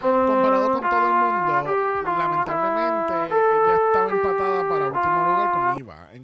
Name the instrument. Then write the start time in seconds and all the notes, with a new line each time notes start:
trombone
0.01 C4
0.82 F4
1.65 G4
2.05 F4
2.48 E4
3.30 A4
4.09 G4
4.94 F4